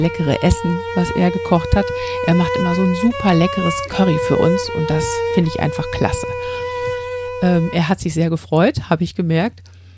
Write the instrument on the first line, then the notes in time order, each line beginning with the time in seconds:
violin
0.00 A#4
1.54 B4
3.10 C#5
3.91 B4
4.65 A#4
5.45 B4